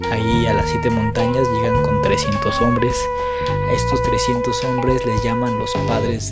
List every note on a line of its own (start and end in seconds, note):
0.01 1.13 A#4
1.13 2.23 B4
2.23 2.77 C#5
2.77 6.14 B4